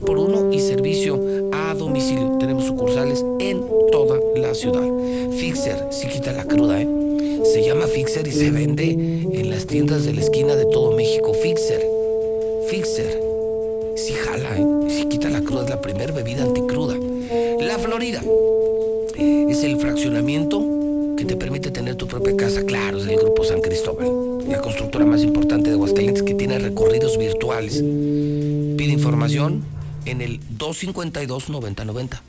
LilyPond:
\new Staff \with { instrumentName = "tuba" } { \time 4/4 \tempo 4 = 65 g2 c'4 b4 | a4 b4 cis'4 d'4 | a4 d8 e8 fis8 d8 a4~ | a2.~ a8. d'16~ |
d'8. cis'4 b4 ais4 a16~ | a8. d'2~ d'16 fis4 | g4 a4 b8 cis'8 d'4 | g4 a4 d2 | }